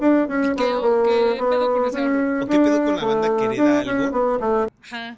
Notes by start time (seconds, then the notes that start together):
0.00 D4
0.28 C#4
0.56 B3
0.81 A#3
1.37 B3
1.91 C#4
2.47 D4
2.99 A3
3.56 D4
3.85 C#4
4.11 B3
4.39 A3